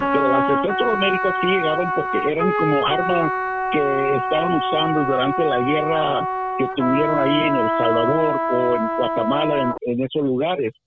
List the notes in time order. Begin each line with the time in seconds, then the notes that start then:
0.00 C#4
0.68 F#4
2.39 G#4
2.89 F#4
6.78 E4